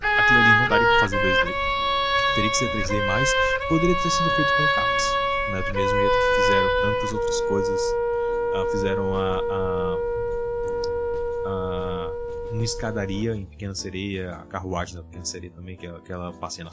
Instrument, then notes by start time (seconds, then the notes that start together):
oboe
0.02 G#4
0.70 A#4
1.12 C5
1.45 C#5
2.88 C5
3.59 C#5
5.74 B4
7.13 A#4